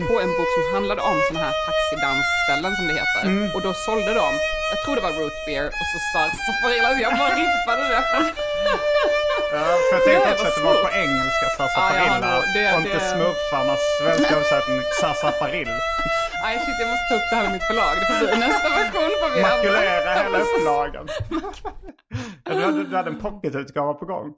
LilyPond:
\new Staff \with { instrumentName = "violin" } { \time 4/4 \tempo 4 = 92 b'4. cis''8 dis''4 f''4 | fis''4 dis''2.~ | dis''8. gis''4 g''4 f''4 e''16~ | e''8. d''2 c''4 d''16~ |
d''8. e''4 f''4 g''4 d''16~ | d''1 | e''4 f''2 e''4 | f''4 d''2 ais'4 | }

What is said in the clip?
jag på en bok som handlade om sådana här taxidansställen som det heter. Mm. Och då sålde de, jag tror det var root beer och så sarsaparil. Alltså jag bara rippade det från... Ja, för jag tänkte också att det var på engelska, sarsaparilla. det- och inte det- smurfarnas svenska översättning, sarsaparil. Nej shit, jag måste ta upp det här med mitt förlag. Det får bli nästa version. Får vi Makulera hela upplagan. du, hade, du hade en pocketutgåva på gång.